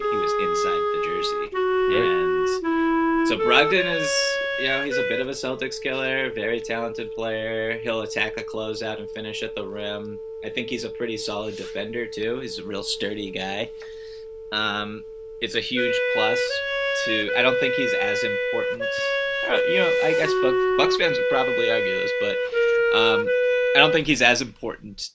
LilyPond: \new Staff \with { instrumentName = "clarinet" } { \time 4/4 \tempo 4 = 80 gis'2 fis'4. e'8~ | e'8 a'8 cis''4. b'8 a'4~ | a'1~ | a'1~ |
a'1~ | a'4 b'4 cis''4 b'4~ | b'4 cis''4 b'4 fis'4 | b'2 ais'4 b'4 | }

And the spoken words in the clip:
he was inside the jersey, Right. and so Brogdon is, you know, he's a bit of a Celtics killer, very talented player. He'll attack a closeout and finish at the rim. I think he's a pretty solid defender too. He's a real sturdy guy. Um, it's a huge plus to. I don't think he's as important. Uh, you know, I guess Buck, Bucks fans would probably argue this, but um, I don't think he's as important